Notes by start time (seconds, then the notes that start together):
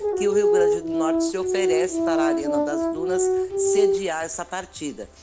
0.00 G#4
0.12 F#4
0.25 G#4
0.79 E4
1.37 F#4
1.89 E4
2.42 D4
2.68 E4
2.95 F#4
3.49 G4